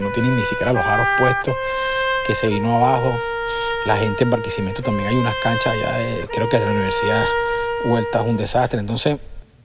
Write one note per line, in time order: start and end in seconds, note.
0.00 0.71 B4
0.73 1.44 G4
1.46 2.50 C5
2.50 4.82 A#4
4.82 6.25 C5
6.28 8.43 A#4